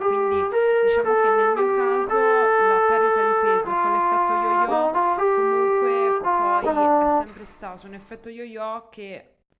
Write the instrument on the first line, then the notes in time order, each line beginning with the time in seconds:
trombone
0.00 G4
0.52 A#4
1.04 A4
1.56 G4
2.09 A4
3.65 F4
4.70 D#4
4.93 F4
5.17 G4
6.24 F4
6.65 D#4
6.73 D4